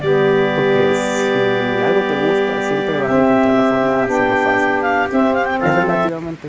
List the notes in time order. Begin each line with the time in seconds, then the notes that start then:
0.00 G3 B3 G4 D5
3.05 C4 E5
4.05 B3 D4 G5
4.81 F5
5.09 C4 E5
5.34 F5
5.45 G5
5.59 F3 A4 F5
5.87 E5